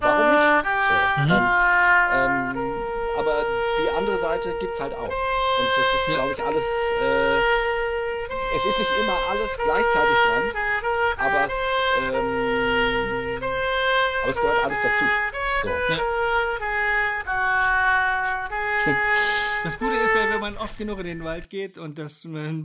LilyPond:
\new Staff \with { instrumentName = "oboe" } { \time 4/4 \tempo 4 = 94 d'4 g'4 f'2 | ais'1 | c''2 ais'2~ | ais'4 c''2 ais'4~ |
ais'8 gis'8 ais'8 g'8 c''4 ais'4~ | ais'4 c''4. ais'8 gis'4 | cis''8 b'8 ais'4 gis'4 fis'4~ | fis'4 gis'2 a'4 | }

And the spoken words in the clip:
Warum nicht? So. Mhm. Ähm, ähm, aber die andere Seite gibt's halt auch. Und das ist, Ja. glaube ich, alles, äh, es ist nicht immer alles gleichzeitig dran, aber es, ähm, aber es gehört alles dazu. So. Ja. Das Gute ist ja, wenn man oft genug in den Wald geht und dass man